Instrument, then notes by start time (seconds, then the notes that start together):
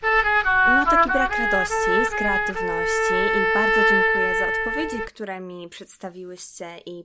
oboe
0.02 A4
0.23 G#4
0.44 F#4
0.85 E4
1.08 F#4
1.29 G#4
1.69 A4
2.10 G#4
2.54 A4